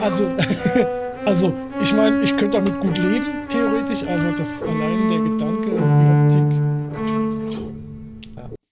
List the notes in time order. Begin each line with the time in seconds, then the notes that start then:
0.00 C4
0.57 B3
1.15 C4
1.70 C#4
2.90 D4
3.47 C#4
4.04 D4
4.65 A3
5.79 D3
6.96 A3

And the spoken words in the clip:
Also, also ich meine, ich könnte damit gut leben, theoretisch, aber das allein der Gedanke, die Optik, ich weiß nicht. Ja,